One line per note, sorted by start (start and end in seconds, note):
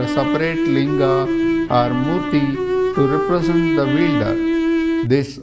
0.00 0.42 D4
0.42 0.84 E4
0.86 1.25 F#4
1.25 1.67 E4
1.70 2.54 D4
2.54 2.94 F#4
2.94 3.36 G4
3.41 3.82 E4
3.82 4.24 D4
4.24 5.06 E4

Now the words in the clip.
a separate Linga or Murti to represent the wielder. This